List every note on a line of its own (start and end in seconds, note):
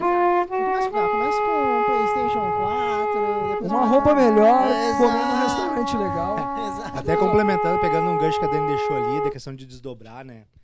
0.00 0.45 F4
0.47 0.89 F#4
0.89 3.62 G#4
3.63 7.04 C#4
7.04 9.31 G#4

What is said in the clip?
Exato. Não começa com carro, começa com um Playstation 4, depois... Uma roupa melhor, Exato. comendo num restaurante legal. Exato. Até complementando, pegando um gancho que a Dani deixou ali, da questão de desdobrar, né?